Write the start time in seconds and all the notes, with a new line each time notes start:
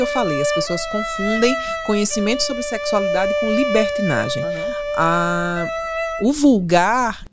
0.00 D5
0.66 E5
2.10 D5
5.55 E5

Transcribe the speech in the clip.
eu falei, as pessoas confundem conhecimento sobre sexualidade com libertinagem. Aham. a- o vulgar,